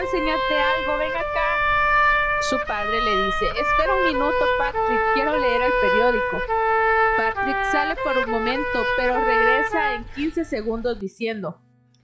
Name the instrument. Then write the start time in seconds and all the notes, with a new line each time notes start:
oboe
0.00 C5
1.19 D5
2.66 D#5
3.55 D5
3.84 C5
4.12 B4
4.73 A4
5.31 B4
6.48 A4
7.35 G4
7.97 C5
8.26 A4
8.53 B4
9.13 A4
9.70 G#4